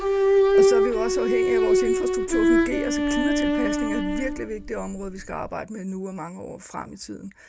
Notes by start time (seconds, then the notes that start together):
0.00 G4
0.93 F#4
2.30 E4
2.70 D4